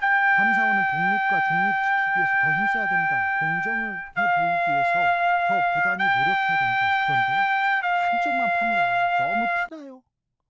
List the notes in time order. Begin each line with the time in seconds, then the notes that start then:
0.00 G5
4.15 F5
5.98 G5
7.82 F5